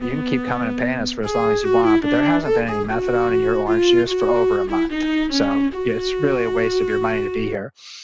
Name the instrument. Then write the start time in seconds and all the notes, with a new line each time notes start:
viola
0.00 B3
1.24 G#4
1.63 F#4
1.84 E4
2.02 D4
2.44 A4
2.67 G#4
2.90 F#4
3.67 F4
4.06 F#4
4.70 E4
4.89 D#4
5.29 C#4
5.72 F#4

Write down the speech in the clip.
You can keep coming and paying us for as long as you want, but there hasn't been any methadone in your orange juice for over a month. So it's really a waste of your money to be here.